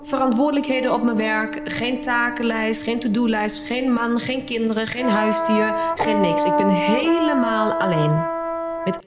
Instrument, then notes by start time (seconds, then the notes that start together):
trombone
0.00 D4
4.97 E4
6.03 D4
7.05 E4